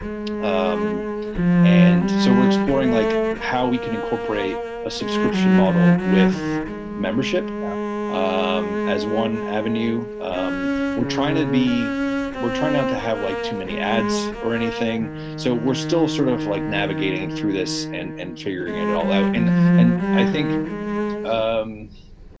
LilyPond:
\new Staff \with { instrumentName = "cello" } { \time 4/4 \tempo 4 = 90 gis2 f4 g4 | a4 ais2~ ais8 gis8 | fis8 f8 fis8 dis8 gis2~ | gis2.~ gis8 cis'8~ |
cis'8 cis4 cis'4 c'4 ais8~ | ais8 gis4 ais4 dis4.~ | dis1 | gis8 g8 f4 g8 dis8 gis4 | }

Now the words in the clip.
Um, and so we're exploring like how we can incorporate a subscription model with membership Yeah. um, as one avenue. Um, we're trying to be we're trying not to have like too many ads or anything. So we're still sort of like navigating through this and and figuring it all out. And and i think um